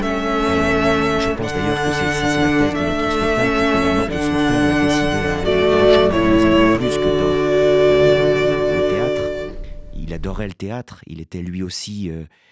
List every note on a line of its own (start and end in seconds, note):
0.00 1.35 A3
0.00 1.37 C#4
0.00 9.45 A4
0.00 1.37 E5
1.39 2.74 D3
1.39 3.39 D4
1.39 2.74 F#5
2.74 4.08 A3
2.74 4.09 E5
3.39 4.07 C#4
4.08 5.44 D3
4.08 5.42 D4
4.08 5.44 F#5
5.42 6.11 A3
5.42 6.10 F#4
5.42 6.11 D5
6.11 6.78 A2
6.11 6.80 E4
6.11 6.78 C#5
6.78 9.47 D3
6.78 9.49 F#4
6.78 9.50 D5